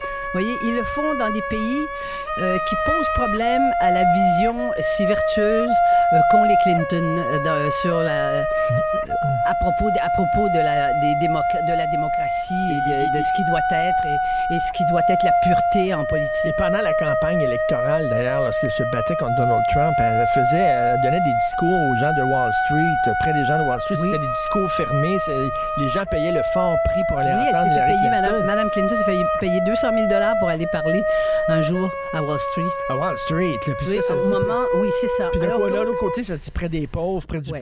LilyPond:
\new Staff \with { instrumentName = "flute" } { \time 4/4 \tempo 4 = 53 cis''2 dis''4 f''4 | dis''4 f''4 cis''4 dis''4 | f''2. fis''4~ | fis''4 f''4 dis''2~ |
dis''4 f''2 fis''4~ | fis''4 dis''2 e''4 | fis''4 dis''4 e''4 dis''4 | cis''2 b'2 | }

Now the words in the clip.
Voyez, ils le font dans des pays euh, qui posent problème à la vision si vertueuse euh, qu'ont les Clinton euh, dans- sur la euh, à propos de, à propos de la des de la démocratie et de, Et- et- de ce qui doit être et, et ce qui doit être la pureté en Et politique. pendant la campagne électorale, d'ailleurs, lorsqu'il se battait contre Donald Trump, elle faisait, elle donnait des discours aux gens de Wall Street, euh, près des gens de Wall Street. Oui. C'était des discours fermés. Les gens payaient le fort prix pour aller Oui, elle entendre fait Hillary payer, Clinton. Madame, Madame Clinton s'est fait payer 200 000 dollars pour aller parler un jour à Wall Street. À Wall Street. Là, puis Oui, ça, au moment, oui, c'est ça. Puis d'un l'autre côté, ça se dit près des pauvres, près du Ouais.